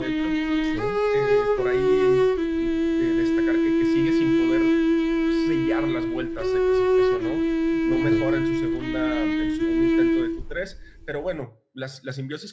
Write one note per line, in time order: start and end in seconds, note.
0.00 0.78 D#4
0.78 1.58 G#4
1.58 2.37 F#4
2.37 6.37 E4
6.39 7.19 F#4
7.20 8.80 E4
8.80 9.59 D#4
9.59 10.39 E4